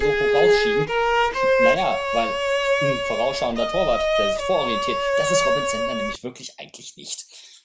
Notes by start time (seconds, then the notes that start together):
0.00 G#4
0.87 A#4
1.34 C5
1.76 C#5
3.55 D#5
4.38 C#5